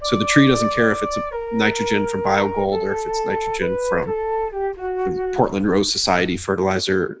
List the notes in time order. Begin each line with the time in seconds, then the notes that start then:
0.00 D5
1.31 A#4
2.71 A4
3.59 B4
4.06 A4
4.51 G4
4.76 F#4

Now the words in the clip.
So the tree doesn't care if it's a nitrogen from BioGold or if it's nitrogen from the Portland Rose Society fertilizer.